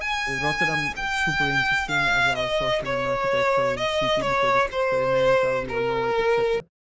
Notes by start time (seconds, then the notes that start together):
0.00 G#5
0.96 G5
1.88 F5
2.34 D#5
2.85 C#5
3.76 D#5
4.21 C#5
4.71 C5
5.68 A#4